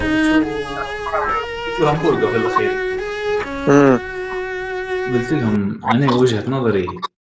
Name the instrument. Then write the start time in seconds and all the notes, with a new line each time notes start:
cello
0.00 D#4
0.42 G#4
1.29 A#4
1.95 G#4
2.14 F#4
2.98 G#4
3.43 C#4
3.87 F#4